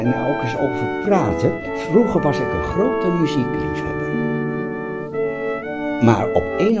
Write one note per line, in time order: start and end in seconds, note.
0.00 0.54 C#4
0.00 0.54 E4
0.00 1.09 A4
0.00 0.57 G5
0.55 1.07 D4
0.55 1.07 F#4
0.55 1.10 F#5
1.07 1.60 B3
1.07 1.61 E4
1.07 1.61 G#4
1.07 2.16 E5
1.60 1.86 C#4
1.60 2.13 C#4
1.60 6.43 A4
1.90 2.15 B3
2.13 2.66 F#3
2.13 2.69 F#4
2.13 2.69 D5
2.69 3.23 A3
2.69 3.20 E4
2.69 3.22 C#5
3.20 4.56 D3
3.20 5.08 F#4
3.20 5.10 D5
4.56 5.09 F#3
5.10 5.65 A3
5.10 5.63 C#4
5.10 5.62 E5
5.62 6.16 D4
5.62 6.19 D4
5.62 6.16 F#5
6.17 6.70 A3
6.17 6.70 C#4
6.17 6.70 E5
6.46 6.70 G4